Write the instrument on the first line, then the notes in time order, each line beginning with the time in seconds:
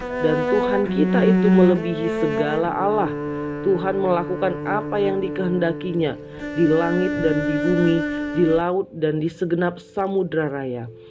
cello
0.00 B3
0.87 F#3
1.76 A3
2.65 D3
6.39 D4